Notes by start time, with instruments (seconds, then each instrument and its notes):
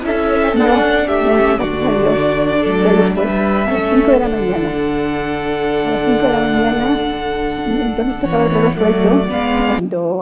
0.00 cello C#4, viola E4, violin A4 E5
0.56 cello D4, viola D4, violin F#5
1.07 cello A3, violin G4 E5
1.35 viola C#4
1.58 cello D3, viola D4, violin F#4 D5
2.60 cello F#3, violin A4
3.15 cello G3, violin B4 E5
3.67 cello A3, viola C#4, violin A4
4.21 cello D3, viola D4, violin F#5
8.23 cello E3, viola C#4, violin C#5
8.51 viola B3
8.76 cello F#3, viola A3, violin D5
9.28 cello G#3, viola B3, violin F5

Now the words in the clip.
gente de carnaval? No, no, gracias a Dios. Menos Fue mal. después, a las 5 de la mañana. A las 5 de la mañana, entonces tocaba el reloj suelto uh -huh. cuando